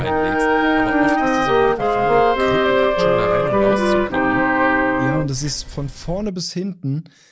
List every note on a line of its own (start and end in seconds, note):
0.00 0.58 D#3
0.00 1.45 D#4
0.00 1.16 A#4
0.00 1.77 G5
0.61 0.90 D#4
0.90 1.19 D4
1.16 1.47 C4
1.16 1.74 D#5
1.45 1.76 A#3
1.45 1.74 G4
1.77 2.07 G#3
1.77 2.35 G#4
1.77 3.51 C5
1.77 2.35 F5
2.07 2.34 A#3
2.34 2.92 C4
2.34 2.93 G4
2.34 2.64 D#5
2.64 4.10 D5
2.95 3.50 F3
2.95 3.51 G#4
3.50 4.08 G3
3.50 3.77 G4
3.50 4.10 B4
3.77 4.06 F4
4.08 5.24 C3
4.08 5.25 D#4
4.08 5.27 G4
4.08 5.29 C5